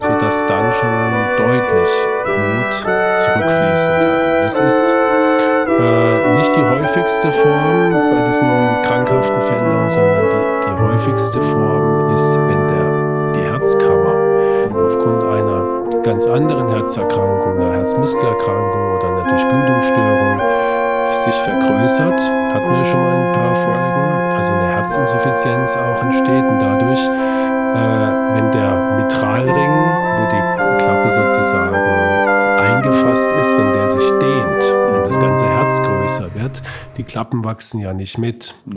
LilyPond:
<<
  \new Staff \with { instrumentName = "trumpet" } { \time 4/4 \tempo 4 = 53 d''2 e''8 fis''8 g''4 | fis''4 e''4 g''4 fis''4 | e''4. d''2~ d''8~ | d''4 f''2.~ |
f''4 gis''4 g''4. gis''8~ | gis''2 g''2~ | g''2 a''4 f''4 | g''8 f''8 dis''4 d''4 c''4 | }
  \new Staff \with { instrumentName = "horn" } { \time 4/4 a'4 b'4. dis''8 e''4 | c''4 b'4 a'4. b'8~ | b'4. a'16 g'16 fis'2 | g'4 f'2 ais'4~ |
ais'4 c''4 cis''4 c''4~ | c''2 cis''4 c''4~ | c''1 | b'4 g'2. | }
  \new Staff \with { instrumentName = "trombone" } { \time 4/4 fis'2 g'8 a'8 b'4 | a'4 g'8 fis'8 e'8 cis'8 d'4~ | d'8 cis'16 b16 cis'4 a2 | ais4 c'4 ais8 c'8 d'8 dis'8 |
f'2. e'4 | f'1 | e'2 f'8 e'8 d'8 c'8 | d'4 c'4. b8 dis'4 | }
  \new Staff \with { instrumentName = "tuba" } { \time 4/4 d'8 cis'8 b8 a8 g8 fis8 e8 e'8 | dis'16 e'16 dis'8 e'8 d'8 cis'8 a8 d'8 b8 | g8 e8 a8 a,8 d2 | g4 a4 ais4. c'8 |
cis'4 c'4 ais4 c'4 | f2 ais4 c'4~ | c'2 f4 g4~ | g4 c'4 g4 c4 | }
>>